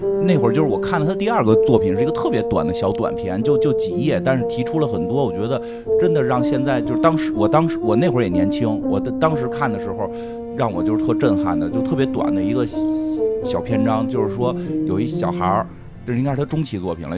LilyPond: \new Staff \with { instrumentName = "tuba" } { \time 4/4 \tempo 4 = 123 g2. a4 | ais2. a4 | f4 ais2. | a4 d'4 dis'4 e'4 |
f'4 d'4 c'4 ais4~ | ais2 dis'4 d'4 | c'4 d'4 dis'4 a8 b8 | c'4 g8 f8 dis4 f4 | }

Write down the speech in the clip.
那会儿就是我看了他第二个作品，是一个特别短的小短片，就就几页，但是提出了很多，我觉得真的让现在就是当时我当时我那会儿也年轻，我的当时看的时候，让我就是特震撼的，就特别短的一个小篇章，就是说有一小孩儿。这应该是他中期作品了。